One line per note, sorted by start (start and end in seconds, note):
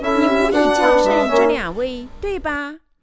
0.00 0.50 C#4
0.00 0.53 E4
0.00 0.27 A4
0.00 0.51 E5
0.27 0.51 G4
0.51 0.77 D4
0.51 1.27 D4
0.51 0.76 F#4
0.51 1.02 F#5
0.78 1.03 B3
0.78 1.29 B4
1.03 1.28 G#3
1.03 1.55 E5
1.27 1.55 A#3
1.27 1.52 C#4
1.27 1.54 C#5